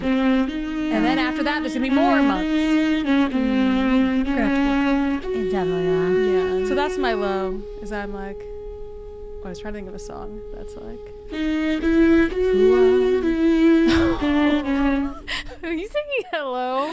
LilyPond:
\new Staff \with { instrumentName = "viola" } { \time 4/4 \tempo 4 = 127 c'4 dis'2. | cis'4 dis'4. cis'8 c'4~ | c'4 cis'2 fis'4~ | fis'1 |
gis'1~ | gis'1 | dis'4 e'4 fis'2 | e'2 d'4 cis'4 | }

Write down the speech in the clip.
g- And then after that, there's going to be more months. Hmm. We're going to have to work on that. It's definitely gonna. Yeah. So that's my low, is I'm like, I was trying to think of a song that's like, Who are you? Are you singing hello?